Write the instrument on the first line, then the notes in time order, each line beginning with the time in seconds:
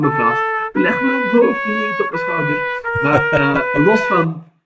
trumpet
0.02 A4
0.75 B4
1.41 C#5
2.12 B4
2.84 A#4
3.54 B4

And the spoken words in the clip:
me vast. Leg me een hoofd niet op mijn schouder. Maar los van...